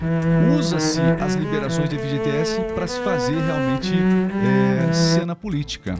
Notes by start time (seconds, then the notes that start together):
0.00 E3
0.71 D#3
0.94 E3
1.19 F#3
1.42 G#3
1.66 E3
1.92 A3
2.87 B3
3.33 C4
3.82 F#3
4.30 G3
4.76 E3